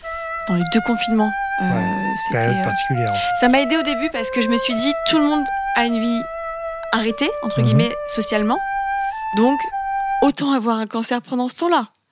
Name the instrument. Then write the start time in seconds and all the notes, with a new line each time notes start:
flute
0.02 E5
0.58 F5
1.18 G5
1.75 A5
2.35 G5
2.94 F5
3.53 E5
4.14 C5
4.69 E5
5.29 G5
5.88 E5
7.06 D5
8.53 G5
9.10 A5
9.71 G5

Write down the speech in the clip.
pendant les deux confinements. Euh, C'était. euh, particulière. ça m'a aidé au début parce que je me suis dit, tout le monde a une vie arrêtée, entre Mhm. guillemets, socialement. Donc, autant avoir un cancer pendant ce temps-là.